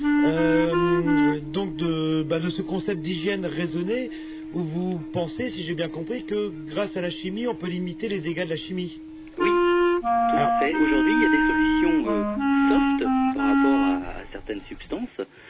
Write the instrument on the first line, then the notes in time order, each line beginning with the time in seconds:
clarinet
0.00 D4
0.33 D#4
0.70 F4
1.03 D4
1.34 D#4
9.37 F4
10.01 A#3
10.71 D#4
12.04 G#3
12.36 C#4
13.01 C4
13.35 C#4